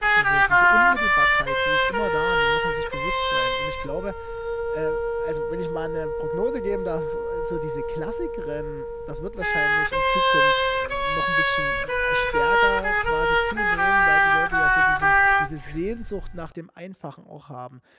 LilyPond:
\new Staff \with { instrumentName = "oboe" } { \time 4/4 \tempo 4 = 124 gis'8 g'8 f'4 d''4 c''4 | ais'2 c''2 | ais'1~ | ais'1~ |
ais'2.~ ais'8 gis'8~ | gis'8 c''2 cis''4.~ | cis''8 b'4 ais'4 gis'8 ais'4 | gis'8 g'4. fis'4 g'4 | }